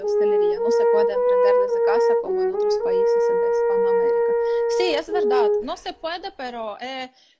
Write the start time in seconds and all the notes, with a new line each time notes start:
0.00 G#4
0.56 A#4
1.12 B4
1.68 A#4
2.25 F#4
2.53 G#4
2.80 A#4
5.08 G#4